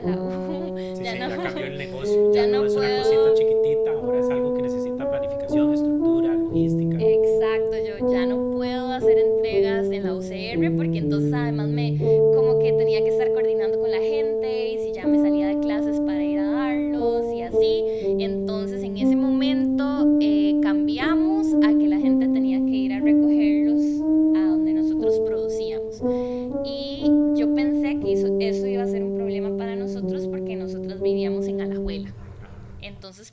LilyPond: \new Staff \with { instrumentName = "tuba" } { \time 4/4 \tempo 4 = 60 fis2 gis4 a4 | b4 cis'8 d'8 e'8 e8 a4 | b4 a8 g8 fis8 e8 d4 | a2. d'4~ |
d'4 ais8 a8 g4 c'4 | d'4 dis'8 d'8 c'4 d'4 | dis'4 a4 b8 cis'8 d'4 | g2 fis4 g4 | }